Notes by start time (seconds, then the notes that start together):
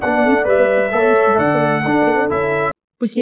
0.00 B3 D4 D5 F#5
0.24 A3
0.44 G3 B4 E5
0.90 A3 A4 C#5
1.36 D3 D5 F#5
1.82 D4 A4
2.29 C#4 E4 E5